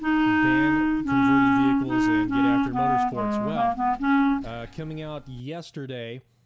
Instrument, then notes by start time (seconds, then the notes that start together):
clarinet
0.00 D#4
1.03 C#4
1.86 D#4
2.26 C#4
2.71 B3
3.11 G#3
3.53 A#3
3.75 B3
3.98 C#4